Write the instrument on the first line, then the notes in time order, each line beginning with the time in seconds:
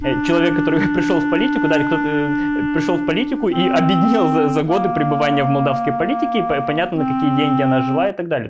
clarinet
0.01 D4
3.49 C4
4.65 A#3
6.93 C4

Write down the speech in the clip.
человек, который пришел в политику, да, кто-то пришел в политику и обеднел за, за годы пребывания в молдавской политике, и понятно, на какие деньги она жила и так далее.